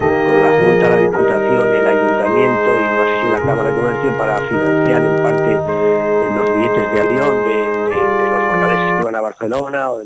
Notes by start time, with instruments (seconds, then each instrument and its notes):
0.00 tuba D#3, trombone A#3, horn G4, trumpet D#5
0.58 tuba F3, horn G#4
1.11 tuba G3, trombone D#4, trumpet A#4, horn A#4
2.24 tuba G#3, horn G#4, trumpet C5
3.37 trombone F4, trumpet A#4
3.43 tuba C#3
4.51 tuba D#3, trombone D#4, horn G4
5.64 tuba G#3, horn G#4, trumpet C5
7.89 tuba G3, trombone F4, trumpet D5
8.50 tuba F3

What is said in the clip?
con la Junta, la Diputación, el Ayuntamiento y no sé si la Cámara de Comercio para financiar en parte eh, los billetes de avión de, de, los burgaleses que iban a Barcelona o de